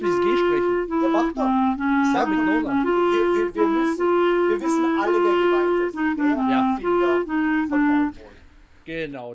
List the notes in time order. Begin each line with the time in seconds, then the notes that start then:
0.00 F4
0.87 E4
1.34 C4
1.76 C#4
2.21 D#4
2.64 C#4
2.84 F4
3.55 E4
3.96 F4
4.59 E4
5.03 F4
5.93 D#4
6.15 D4
6.35 C4
6.81 F4
7.25 D#4
7.67 D4